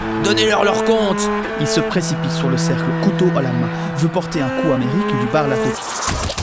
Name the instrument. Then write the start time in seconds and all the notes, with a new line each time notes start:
cello
0.00 A2
0.49 A3
0.95 G#3
1.46 A3
1.92 E3
4.33 C4
4.80 G#3
5.27 A3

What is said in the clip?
Donnez-leur leur compte Il se précipite sur le cercle, couteau à la main, veut porter un coup à Merry qui lui barre la route.